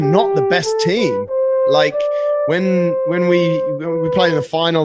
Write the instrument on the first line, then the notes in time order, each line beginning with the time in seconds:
horn
0.00 G4
0.62 A4
0.95 B4
1.27 C5
1.91 D5
2.56 C5
3.83 B4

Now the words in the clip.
not the best team. Like when when we when we played in the final